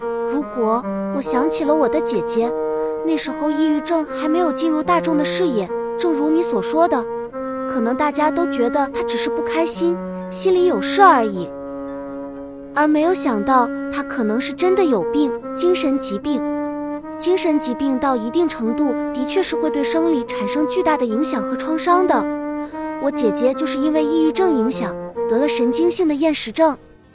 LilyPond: \new Staff \with { instrumentName = "bassoon" } { \time 4/4 \tempo 4 = 74 ais8 gis8 g8 dis8 ais4 dis4 | dis'4 c'4 f4 ais4~ | ais4 c'4 cis'4 ais4 | fis4 cis'4 cis2 |
cis'2 c'8 ais8 c'4 | d'4 dis'2 d'4 | ais4 b4 c'4 d'4 | dis'8 d'8 c'8 ais8 a8 f8 ais4 | }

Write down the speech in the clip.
如果我想起了我的姐姐，那时候抑郁症还没有进入大众的视野，正如你所说的，可能大家都觉得他只是不开心，心里有事而已，而没有想到他可能是真的有病，精神疾病。精神疾病到一定程度，的确是会对生理产生巨大的影响和创伤的。我姐姐就是因为抑郁症影响得了神经性的厌食症，